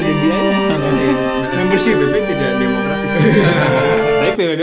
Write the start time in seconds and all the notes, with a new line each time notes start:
0.00 G3 G4 D5 A#5
0.76 C4 D#5 A5
1.45 D4 F#4 D5
2.18 G3 A#4 G5
3.29 C5
3.65 A3 A4 F5
3.98 D5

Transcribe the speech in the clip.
ada biayanya ya ini berarti Membership. PBB tidak demokratis. tapi PBB